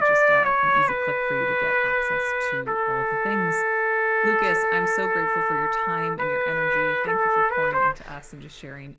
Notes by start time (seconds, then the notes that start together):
0.00 D5
0.44 C#5
0.87 B4
2.66 A4
6.18 B4
7.07 A4
7.50 B4
7.72 C5